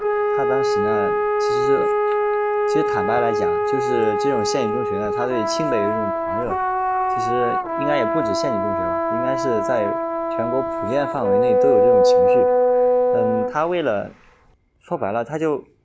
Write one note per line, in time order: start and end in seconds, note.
0.00 5.29 G#4
5.29 6.47 E4
6.49 7.64 F#4
7.64 11.17 E4
11.18 13.53 B3